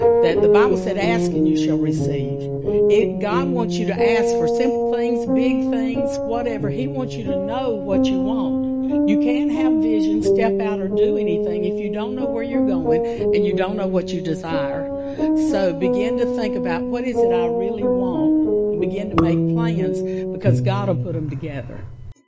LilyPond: \new Staff \with { instrumentName = "tuba" } { \time 4/4 \tempo 4 = 91 ais8 gis8 fis8 f8 dis4 cis4 | gis8 fis8 f4 ais2 | c'4 cis'4 cis4 cis'4 | c'4. d'4 dis'4 g8~ |
g8 gis2 cis'8 c'8 ais8 | gis8 fis4. cis'4 dis'8 cis'8 | b2 ais4 b8 dis'8 | gis8 fis8 e4 fis4 b,4 | }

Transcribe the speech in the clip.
that the Bible said, ask and you shall receive. It, God wants you to ask for simple things, big things, whatever. He wants you to know what you want. You can't have vision, step out, or do anything if you don't know where you're going and you don't know what you desire. So begin to think about what is it I really want and begin to make plans because God will put them together.